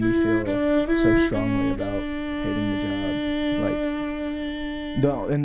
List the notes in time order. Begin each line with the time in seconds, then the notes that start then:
0.00 E4
0.46 D4
0.87 E4
1.33 C#4
1.78 D4